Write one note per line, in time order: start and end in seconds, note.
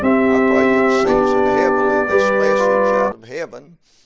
0.00 1.03 C4
0.00 1.05 C4
0.00 2.08 G4
0.00 1.06 E5
1.03 2.09 B3
1.03 2.06 D4
1.03 3.12 D5
2.08 3.12 G3
2.08 2.58 G4
2.08 3.12 B4
2.58 3.10 F4